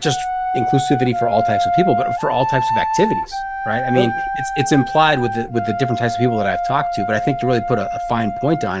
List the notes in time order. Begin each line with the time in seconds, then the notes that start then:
0.00 F#5
1.11 F5
2.17 A5
3.30 G5
5.47 F5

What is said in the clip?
just inclusivity for all types of people, but for all types of activities. Right. I mean, it's it's implied with the with the different types of people that I've talked to, but I think to really put a, a fine point on